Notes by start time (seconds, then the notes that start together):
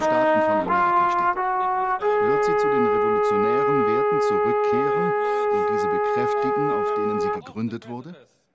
0.00 D#4
0.68 F4
1.35 F#4
2.00 G#4